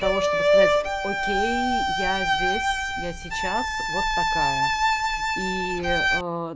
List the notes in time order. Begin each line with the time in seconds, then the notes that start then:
0.00 D5
0.84 G5
3.30 A5
5.83 G5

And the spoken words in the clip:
того, чтобы сказать, окей, я здесь, я сейчас вот такая, и э,